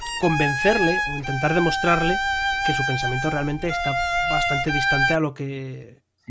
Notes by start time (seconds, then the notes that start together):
0.00 A#5
0.22 G#5
1.23 G5
3.68 F5
4.67 G5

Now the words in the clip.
convencerle o intentar demostrarle que su pensamiento realmente está bastante distante a lo que